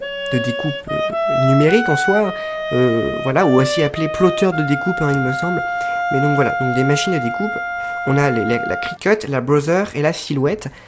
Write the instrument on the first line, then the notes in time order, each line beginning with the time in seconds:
clarinet
0.01 C#5
0.86 D#5
1.11 E5
1.66 F#5
2.22 D#5
3.35 D5
3.92 D#5
4.50 F5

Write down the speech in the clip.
de découpe numérique en soi, voilà, ou aussi appelées plotteurs de découpe, hein, il me semble. Mais donc voilà, donc des machines de découpe, on a la Cricut, la Brother et la Silhouette.